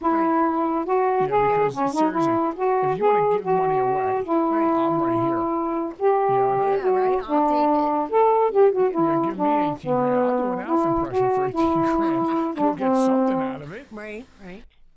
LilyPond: \new Staff \with { instrumentName = "saxophone" } { \time 4/4 \tempo 4 = 141 e'2 fis'4 gis'4 | cis'8 dis'8 e'4 fis'4 gis'4 | fis'2 e'2~ | e'2 g'2 |
fis'4 d'2 a'4 | g'8 fis'8 e'4 d'4 b4~ | b4 e'4 fis'4 e'4~ | e'4. d'8 c'2 | }